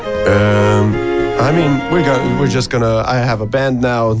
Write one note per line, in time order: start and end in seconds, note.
0.00 0.89 G#3
0.00 0.45 G#4
0.00 0.45 C5
0.00 0.87 D#5
0.45 0.89 F#4
0.45 0.88 A#4
0.89 1.32 C#4
0.89 1.33 F4
0.89 1.77 G#4
0.89 2.66 F5
1.33 1.75 C4
1.33 1.76 D#4
1.75 2.18 A#3
1.75 2.63 C#4
1.75 2.64 A#4
2.20 2.63 F#3